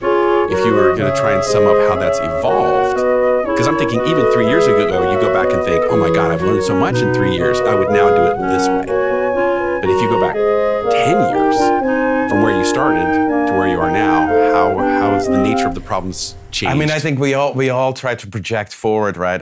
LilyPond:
<<
  \new Staff \with { instrumentName = "flute" } { \time 4/4 \tempo 4 = 122 cis''4. dis''8 e''4 dis''4 | e''4 fis''4 dis''4 cis''4 | dis''4 e''4 fis''8 e''8 dis''4 | cis''2 b'4 dis''4 |
f''4 fis''4 gis''2 | ais''4 dis''4 f''4 g''4 | gis''2 g''4 gis''4 | g''4 f''4 g''8 f''8 dis''8 f''8 | }
  \new Staff \with { instrumentName = "horn" } { \time 4/4 gis'4 ais'8 c''8 cis''4 c''4 | cis''2 b'4 gis'8 ais'8 | b'2 cis''4. b'8~ | b'4 ais'4 fis'4 b'4~ |
b'4 ais'4 cis''4. b'8 | ais'4 c''4 d''8 c''8 ais'4 | c''4 ais'2.~ | ais'4 c''4 g'2 | }
  \new Staff \with { instrumentName = "clarinet" } { \time 4/4 f'4 fis'4 gis'2~ | gis'4 fis'2 e'4 | fis'4 gis'4 fis'4. gis'16 a'16 | gis'4 fis'8 cis'8 dis'4 fis'4 |
gis'4 cis'4 fis'4 f'4 | fis'4 gis'2 g'8 f'8 | dis'4 f'4 dis'4 ais4 | dis'2 d'4 c'4 | }
  \new Staff \with { instrumentName = "tuba" } { \time 4/4 cis'4 fis4 cis4 gis4 | cis'4 ais4 b4 cis'4 | b8 a8 gis4 ais4 b4 | e4 fis4 b,4 b8 ais8 |
gis4 fis4 ais8 b8 cis'4 | fis4 gis4 ais4 dis'8 d'8 | c'4 d'4 dis'4 d'4 | dis'4 a4 b4 c'4 | }
>>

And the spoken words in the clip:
if you were going to try and sum up how that's evolved, because I'm thinking even three years ago, you go back and think, oh my God, I've learned so much in three years. I would now do it this way. But if you go back 10 years from where you started to where you are now, how, how has the nature of the problems changed? I mean, I think we all we all try to project forward, right?